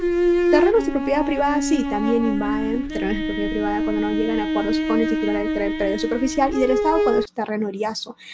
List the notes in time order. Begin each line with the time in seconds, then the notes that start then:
0.00 F4
0.75 C#4
2.89 D#4
6.52 G#4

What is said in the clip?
Terrenos de propiedad privada sí, también invaden terrenos de propiedad privada cuando no llegan a acuerdos con el titular del predio superficial y del Estado cuando es terreno oriazo.